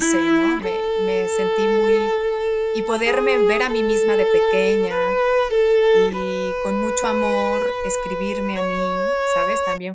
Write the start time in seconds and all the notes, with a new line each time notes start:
0.00 E4
0.62 A4
3.04 G#4
3.68 A4
4.90 B4
5.50 A4
6.13 B4
8.55 C#5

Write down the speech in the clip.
sé, ¿no? Me, me, sentí muy... Y poderme ver a mí misma de pequeña y con mucho amor escribirme a mí, ¿sabes? También